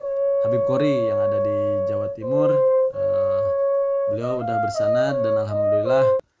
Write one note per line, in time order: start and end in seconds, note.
0.00 2.20 C#5
2.21 2.92 C5
2.92 4.20 C#5
4.20 4.39 D#5
4.40 4.75 F5
4.75 5.09 D#5
5.09 5.45 C#5
5.48 5.84 D#5
5.84 6.20 C5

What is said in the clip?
Habib Kori yang ada di Jawa Timur Eh, beliau udah bersanad dan alhamdulillah